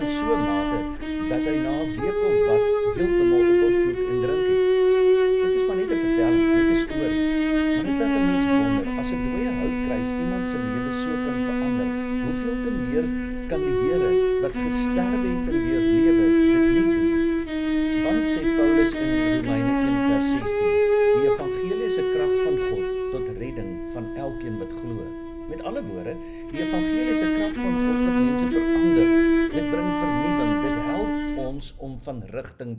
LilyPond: \new Staff \with { instrumentName = "viola" } { \time 4/4 \tempo 4 = 61 d'4 dis'4 gis'4 f'4 | fis'2 e'4 dis'4 | cis'4 b2.~ | b4.~ b16 fis'4 b4 e'16~ |
e'4.~ e'16 dis'4 e'8 dis'8 cis'16~ | cis'8. gis'4 fis'2 e'16~ | e'2. dis'4 | b4 e'4 d'2 | }